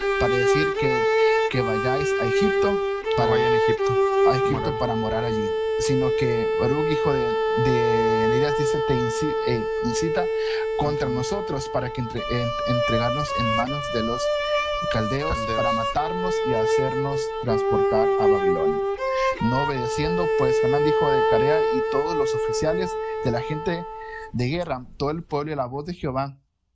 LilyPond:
\new Staff \with { instrumentName = "violin" } { \time 4/4 \tempo 4 = 79 g'4 a'4 g'2 | a'4 g'4 a'2~ | a'1~ | a'1 |
d''4. cis''8 d''2 | cis''4 a'2 g'4~ | g'4 c''8 ais'8 a'2~ | a'1 | }